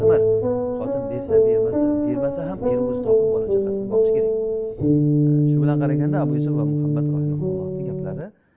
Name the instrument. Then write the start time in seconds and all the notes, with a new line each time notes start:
tuba
0.00 A3
0.42 B3
0.84 C#4
1.28 A3
1.72 D4
2.13 C#4
2.61 B3
3.05 A3
3.47 G3
3.90 A3
4.80 D3
7.40 F#3